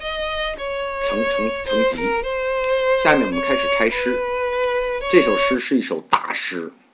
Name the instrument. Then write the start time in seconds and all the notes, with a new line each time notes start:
violin
0.00 D#5
0.57 C#5
1.65 C5
1.96 A#4
2.22 C5
3.32 C#5
3.90 B4
5.00 C#5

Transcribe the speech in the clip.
成成成集。下面我们开始拆诗。这首诗是一首大诗，